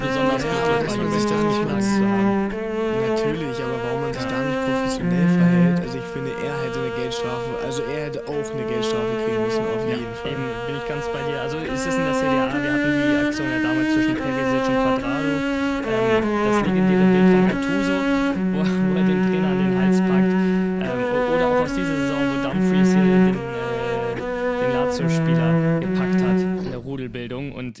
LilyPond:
\new Staff \with { instrumentName = "cello" } { \time 4/4 \tempo 4 = 72 c'8 ais8 gis4 g4 a4 | ais4 c'4 f4 ais4~ | ais2 a2 | ais2 c'4 d'4 |
dis'4 c'4 cis'4 a8 gis8 | fis4 cis'4 fis2~ | fis4 b4 cis'4 fis4 | ais4 b4 e4 fis4 | }